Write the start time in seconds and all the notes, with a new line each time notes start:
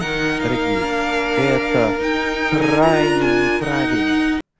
0.00 D#3 D#4 A#4 F#5
0.40 A#3 F5
0.81 D4
1.98 D#4 G5
2.60 G#5
2.80 D4 F4 A#5
3.21 G#5
3.59 D#4 F#5